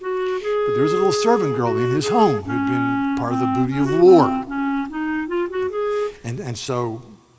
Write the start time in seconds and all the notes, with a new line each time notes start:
0.00 F#4
0.40 G#4
1.62 F#4
2.00 G#4
2.45 C#4
3.25 C4
3.67 C#4
3.84 F#4
4.04 C4
4.46 C#4
4.89 D#4
5.27 F4
5.49 F#4
5.69 G#4